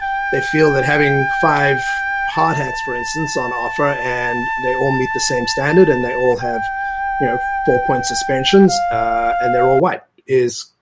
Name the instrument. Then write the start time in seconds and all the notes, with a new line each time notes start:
flute
0.00 G5
2.31 A5
6.39 G5
8.67 F5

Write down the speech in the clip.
They feel that having five hard hats, for instance, on offer, and they all meet the same standard, and they all have, you know, four point suspensions, uh, and they're all white is